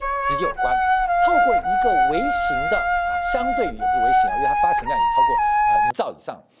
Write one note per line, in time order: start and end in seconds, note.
0.00 0.54 C#5
0.55 1.07 F#5
1.07 1.60 F5
1.62 2.12 F#5
2.12 3.73 F5
3.78 4.27 F#5
4.27 4.81 G#5
4.85 5.37 A#5
5.37 5.91 G#5